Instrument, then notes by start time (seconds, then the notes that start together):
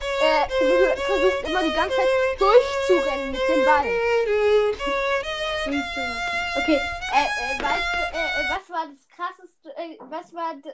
violin
0.00 C#5
0.48 C5
0.95 C#5
1.45 D#5
1.88 C5
2.38 C#5
3.32 C5
3.82 A#4
4.26 G#4
4.78 C#5
5.23 D#5
5.71 F5
7.01 F#5
7.12 G#5
7.63 F5
8.14 F#5